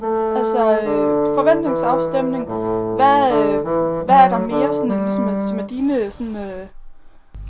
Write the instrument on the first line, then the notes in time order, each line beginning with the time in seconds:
bassoon
0.00 A3
0.83 D3
1.63 E3
2.45 A2
3.28 D3
3.63 E3
4.07 F#3
4.49 D3
4.87 G3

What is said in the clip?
Altså øh, forventningsafstemning. Hvad, øh, hvad er der mere, sådan, ligesom, som er dine sådan, øh,